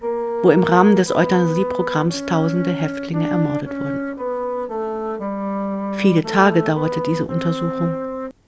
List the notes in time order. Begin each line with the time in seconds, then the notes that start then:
0.00 A#3
1.04 B3
2.07 C#4
3.11 D4
3.64 C#4
4.16 B3
4.68 A3
5.18 G3
6.23 A3
6.73 B3
7.27 C4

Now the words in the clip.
wo im Rahmen des Euthanasieprogramms tausende Häftlinge ermordet wurden. Viele Tage dauerte diese Untersuchung.